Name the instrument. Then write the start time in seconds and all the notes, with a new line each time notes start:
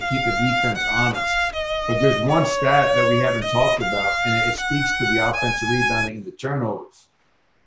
violin
0.00 F5
0.75 F#5
1.14 F5
1.53 D#5
2.29 C#5
3.41 D#5
3.80 F5
4.57 F#5
5.33 G#5